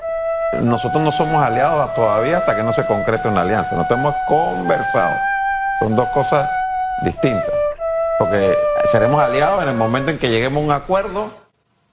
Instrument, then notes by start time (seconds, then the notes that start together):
flute
0.00 E5
0.64 F#5
1.86 E5
3.12 F#5
4.63 G5
5.89 F#5
7.16 E5
7.43 D5
7.78 E5
8.36 D5
9.57 C#5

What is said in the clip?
Nosotros no somos aliados todavía hasta que no se concrete una alianza. Nosotros hemos conversado. Son dos cosas distintas. Porque seremos aliados en el momento en que lleguemos a un acuerdo